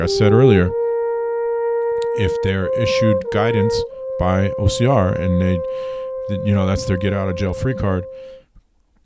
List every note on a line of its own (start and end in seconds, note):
0.00 0.62 G4
0.62 2.58 A#4
2.60 3.24 C5
3.24 3.89 A#4
3.89 8.45 C5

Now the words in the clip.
I said earlier, if they're issued guidance by OCR and they, you know, that's their get out of jail free card,